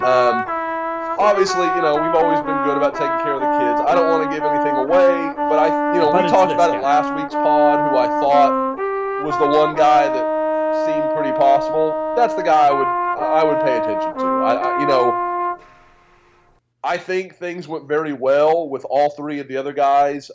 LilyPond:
\new Staff \with { instrumentName = "trombone" } { \time 4/4 \tempo 4 = 123 fis'4 e'4. fis'16 g'16 fis'4 | e'8 d'8 cis'4 e'4 d'4 | cis'4 d'4 cis'4 d'4~ | d'2 cis'4 d'4~ |
d'4 c'4 g'4 f'4 | dis'1~ | dis'2 f'4 dis'4~ | dis'4 c'4 f'2 | }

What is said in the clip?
Um, obviously, you know we've always been good about taking care of the kids. I don't want to give anything away, but I, you know, But we talked about guy. it last week's pod. Who I thought was the one guy that seemed pretty possible. That's the guy I would I would pay attention to. I, I you know. I think things went very well with all three of the other guys.